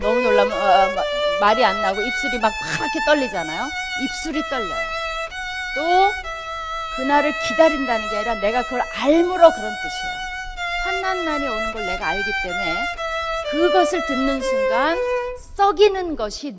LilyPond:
\new Staff \with { instrumentName = "violin" } { \time 4/4 \tempo 4 = 125 b'4 cis''4 d''4 e''4 | fis''4 a''2 fis''4~ | fis''4 e''2 fis''4~ | fis''4 e''2.~ |
e''2. fis''4~ | fis''2 f''4 e''4~ | e''8 f''8 g''4 f''4 e''4 | d''4 e''4 c''4 b'4 | }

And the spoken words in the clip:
너무 놀라면 어, 어, 말이 안 나고 입술이 막 파랗게 떨리잖아요. 입술이 떨려요. 또 그날을 기다린다는 게 아니라 내가 그걸 알므로 그런 뜻이에요. 환난 날이 오는 걸 내가 알기 때문에 그것을 듣는 순간 썩이는 것이